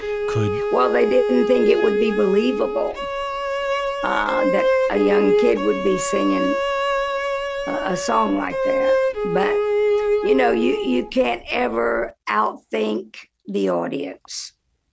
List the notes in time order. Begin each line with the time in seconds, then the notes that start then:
0.00 G#4
2.95 C#5
4.26 C5
4.93 G#4
5.56 C#5
8.50 C5
9.13 G#4